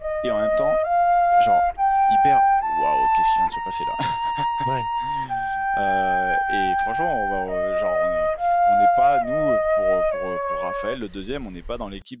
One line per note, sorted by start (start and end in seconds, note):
0.00 0.83 D#5
0.83 1.72 F5
1.76 2.61 G5
2.61 3.49 A5
3.51 5.27 A#5
5.28 7.47 G5
7.47 8.35 D#5
8.36 9.22 F5
9.22 10.11 D#5
10.11 10.99 C#5